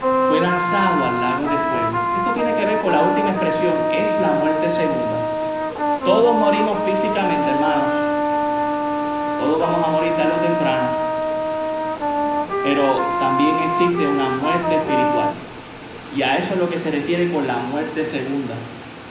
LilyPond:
\new Staff \with { instrumentName = "trombone" } { \time 4/4 \tempo 4 = 125 c'4 f'2 e'4 | f'4 dis'4 d'4 dis'4~ | dis'1 | d'8 c'8 d'4 dis'4 d'4~ |
d'1 | dis'1~ | dis'4 d'4 g'4 f'4~ | f'4 g'4 f'8 dis'8 d'4 | }